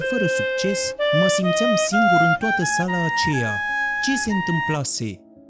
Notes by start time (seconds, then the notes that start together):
0.00 C5
0.98 D5
1.42 D#5
1.91 F5
2.40 G5
2.60 G#5
2.87 A#5
3.32 G#5
4.28 A#5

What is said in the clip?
fără succes, mă simțeam singur în toată sala aceea. Ce se întâmplase?